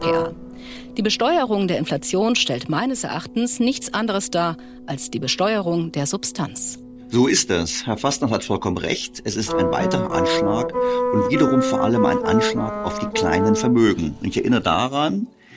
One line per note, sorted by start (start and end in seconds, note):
0.00 0.27 E3
0.27 9.45 B3
9.46 9.77 E3
9.77 10.08 F#3
10.08 10.69 E3
10.71 11.31 B3
11.31 11.92 C4
11.92 12.21 B3
12.21 12.51 A3
12.55 13.12 G#3
13.12 13.73 A3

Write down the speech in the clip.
PA. Die Besteuerung der Inflation stellt meines Erachtens nichts anderes dar als die Besteuerung der Substanz. So ist es. Herr Fastner hat vollkommen recht. Es ist ein weiterer Anschlag und wiederum vor allem ein Anschlag auf die kleinen Vermögen. Und ich erinnere daran,